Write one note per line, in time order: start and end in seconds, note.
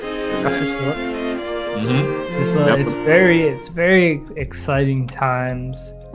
0.00 0.46 C4
0.00 0.48 D#4
0.00 0.92 G#4
0.00 0.45 D#5
0.45 0.92 C#4
0.45 0.94 C#4
0.45 1.13 F5
0.92 1.37 A3
0.92 1.39 C4
0.92 1.81 F4
1.13 1.36 D#5
1.37 1.83 A#3
1.37 2.31 A#3
1.37 1.83 D5
1.81 2.28 D#3
1.81 2.27 G4
1.81 2.76 C5
2.28 2.74 F3
2.28 2.75 A3
2.28 2.54 F4
2.55 2.75 D#4
2.75 3.66 A#2
2.75 3.67 F3
2.75 3.67 D4
2.75 3.71 A#4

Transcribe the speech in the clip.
for That's what's up. hmm This uh, That's it's what- very it's very exciting times